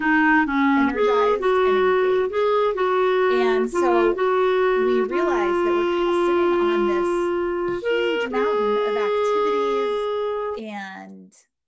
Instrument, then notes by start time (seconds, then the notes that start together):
clarinet
0.00 D#4
0.46 C#4
0.93 G#4
1.39 F#4
2.29 G#4
2.74 F#4
3.72 F4
4.14 F#4
5.09 F4
7.82 A#4
8.31 G#4